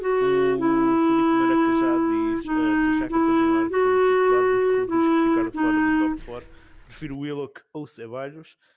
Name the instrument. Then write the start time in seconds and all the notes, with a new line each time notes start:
clarinet
0.00 F#4
0.58 E4
2.44 D#4
3.09 E4
3.69 F#4
4.86 E4
5.54 D#4